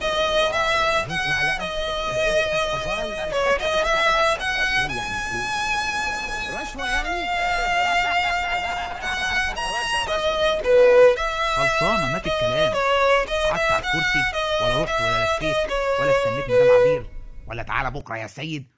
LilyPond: \new Staff \with { instrumentName = "violin" } { \time 4/4 \tempo 4 = 113 dis''4 e''4 fis''4 dis''4~ | dis''2~ dis''16 cis''8 dis''8 e''8.~ | e''16 fis''4 gis''2~ gis''8.~ | gis''8. fis''8 f''2~ f''8.~ |
f''4 fis''4 ais''4 dis''4 | b'4 e''2 dis''4 | cis''4 dis''8 e''8 fis''4 dis''4 | e''4 dis''8 cis''4. b'4 | }